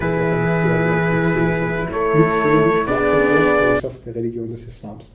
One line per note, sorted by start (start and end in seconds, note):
0.00 1.86 E3
0.00 2.87 E4
0.00 1.88 G#4
0.00 1.90 B4
1.91 2.85 A3
1.91 2.86 A4
1.91 2.86 C#5
2.85 3.80 B3
2.85 3.80 D4
2.85 3.80 G#4
2.85 3.80 D5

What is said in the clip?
Das ist auch eine sehr, sehr glückselige glückselig machende Eigenschaft der Religion des Islams.